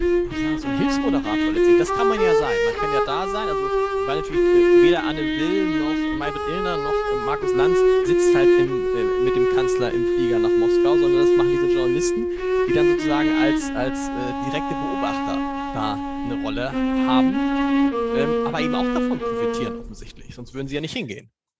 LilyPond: \new Staff \with { instrumentName = "viola" } { \time 4/4 \tempo 4 = 97 f'8 dis'8 cis'4 dis'8 f'8 g'8 a'8 | ais'8 gis'8 g'2 f'4 | dis'2 gis'2 | fis'4 f'4 fis'2 |
f'1 | fis'8 f'8 dis'4 cis'2~ | cis'2. c'4 | cis'4 ais4 b4 ais4 | }